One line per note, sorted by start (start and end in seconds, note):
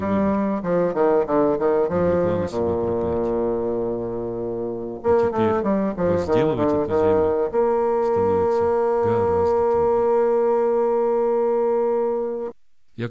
0.00 0.62 G3
0.62 0.94 F3
0.94 1.25 D#3
1.26 1.57 D3
1.58 1.89 D#3
1.89 2.50 F3
2.50 5.00 A#2
5.03 5.31 A#3
5.31 5.62 A3
5.62 5.93 G3
5.96 6.26 F3
6.26 6.55 D#3
6.55 6.86 D3
6.88 7.50 D#3
7.51 12.51 A#3